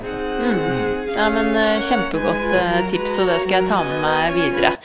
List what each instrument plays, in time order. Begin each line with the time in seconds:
0.00 cello C4, viola D#4, violin G#4 F#5
1.06 viola C#4, cello C#4, violin F5
1.59 cello A#3, violin C#5 F#5
2.11 cello G#3, viola D#4, violin B4 G#5
2.41 viola F4
2.64 cello F#3, viola F#4, violin A#4 A#5
2.93 cello G#3, violin B4
3.20 cello A#3, violin C#5
3.45 cello F#3, violin A#4
3.75 cello B3, violin D#5 G#5
4.26 cello C#4, viola F4, violin C#5
4.52 violin B4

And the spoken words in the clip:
altså. ja, men eh, Kjempegodt eh, tips, og det skal jeg ta med meg videre.